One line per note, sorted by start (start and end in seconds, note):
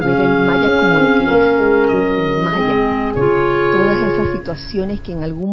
0.00 0.64 C#3
0.00 2.52 C#4
0.00 1.27 G#4
0.00 1.88 F5
0.65 0.95 C#4
0.95 1.26 C4
1.27 1.58 A#3
1.27 2.49 A#4
1.58 1.89 G#3
1.88 2.52 F#3
1.88 3.13 D#5
2.49 3.15 G#3
2.49 3.15 C4
2.49 4.36 G#4
3.15 4.41 C#3
3.15 4.43 F4
3.15 4.40 C#5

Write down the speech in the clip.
ver el Maya como lo que es el Maya, todas esas situaciones que en algún